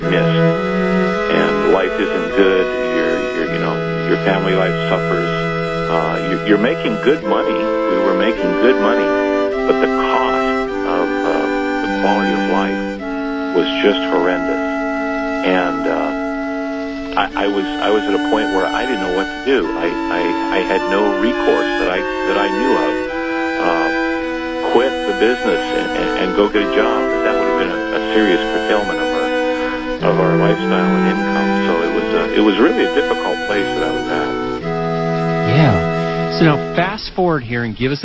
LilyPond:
<<
  \new Staff \with { instrumentName = "violin" } { \time 4/4 \tempo 4 = 52 e''2 dis''4 e''4~ | e''2~ e''16 c''4 d''8.~ | d''16 e''4 g''2 e''8.~ | e''2. fis''4~ |
fis''4 a''4. gis''8 a''4 | g''4 fis''2 e''4 | fis''2 g''2 | fis''2 e''2 | }
  \new Staff \with { instrumentName = "clarinet" } { \time 4/4 b'1~ | b'2~ b'16 a'4 g'8.~ | g'2~ g'16 b'4 a'8.~ | a'1~ |
a'2 d''4 c''8 b'8~ | b'2~ b'8 a'8 g'4 | c''4 b'4 g'8 a'8 b'4~ | b'4. a'8 gis'2 | }
  \new Staff \with { instrumentName = "clarinet" } { \time 4/4 gis'2 fis'4 gis'4~ | gis'2~ gis'16 e'4 d'8.~ | d'16 c'4 d'2 cis'8.~ | cis'2. d'4~ |
d'4 e'4 f'4 fis'4 | e'2 dis'4 e'4~ | e'4 dis'4 e'2~ | e'4 dis'4 b2 | }
  \new Staff \with { instrumentName = "cello" } { \time 4/4 e8 fis8 gis8 a8 b4 e4~ | e2~ e16 a4 b8.~ | b16 c'4 b4 g4 a8.~ | a2. d'4~ |
d'4 cis'4 d'4 dis'4 | e'4 b2 c'8 b8 | a4 b4 e8 fis8 g8 a8 | b4 b,4 e2 | }
>>